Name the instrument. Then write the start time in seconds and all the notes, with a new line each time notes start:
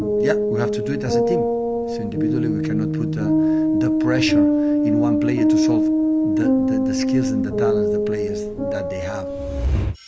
tuba
0.00 G#3
1.07 A#3
2.12 D#3
3.20 D#4
4.28 D4
5.36 D#4
6.42 C4
7.50 G#3
8.57 C#4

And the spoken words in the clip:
yeah, we have to do it as a team. So individually, we cannot put uh, the pressure in one player to solve the, the, the skills and the talents the players that they have.